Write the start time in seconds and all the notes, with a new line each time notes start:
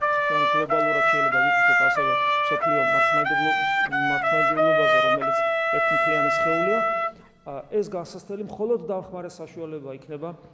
0.00 D5
0.69 E5
1.31 F5
1.95 D5
2.61 E5
3.24 G5
3.90 F#5
4.23 E5
4.56 D#5
5.20 E5